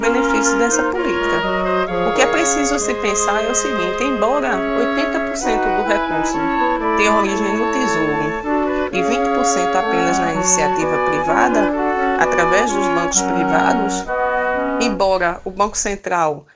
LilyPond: <<
  \new Staff \with { instrumentName = "flute" } { \time 4/4 \tempo 4 = 128 ais'4. c''8 cis''4 dis''4 | f''2 dis''2~ | dis''4. e''2 fis''8~ | fis''8 gis''4 a''4 b''4 a''8~ |
a''2. f''4~ | f''4 fis''4 a''4 gis''4~ | gis''4 fis''4 gis''2 | fis''2 dis''2 | }
  \new Staff \with { instrumentName = "oboe" } { \time 4/4 f'2 ais'4. c''8 | cis''2 c''2~ | c''4. cis''2 b'8~ | b'4. cis''4 d''4 cis''8~ |
cis''2 a'8 b'8 cis''4~ | cis''2. d''4 | cis''8 b'8 a'4 d''4 cis''4 | ais'2 fis'2 | }
  \new Staff \with { instrumentName = "clarinet" } { \time 4/4 cis'4. dis'8 f'4 fis'4 | gis'1~ | gis'2.~ gis'8 fis'8~ | fis'8 e'2.~ e'8~ |
e'2 fis'4 gis'4~ | gis'4 cis'4 fis'2 | f'4 fis'2 f'4 | cis'2 b4 cis'4 | }
  \new Staff \with { instrumentName = "bassoon" } { \time 4/4 ais2~ ais8 gis8 fis4 | f8 dis8 cis4 gis2~ | gis4. cis'2 dis'8~ | dis'8 e'8 dis'8 cis'8 b8 a8 gis8 a8~ |
a2 d'4 cis'4~ | cis'4 a8 gis8 fis4 b4 | cis'8 d'4 cis'8 b4 cis'4 | fis2 b2 | }
>>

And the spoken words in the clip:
benefício dessa política. O que é preciso se pensar é o seguinte: embora 80% do recurso tenha origem no Tesouro e 20% apenas na iniciativa privada, através dos bancos privados, embora o Banco Central